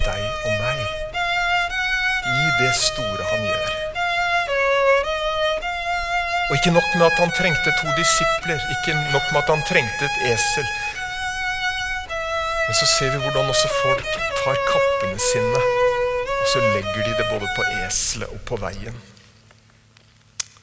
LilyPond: \new Staff \with { instrumentName = "violin" } { \time 4/4 \tempo 4 = 107 dis''2 f''4 fis''4 | f''4 dis''2 f''4 | cis''4 dis''4 f''2 | gis''4 fis''4 e''4 fis''4~ |
fis''4 gis''2~ gis''8 fis''8~ | fis''4. e''2 dis''8~ | dis''8 cis''8 dis''16 e''16 cis''4. b'4~ | b'4 cis''4 dis''4 fis''4 | }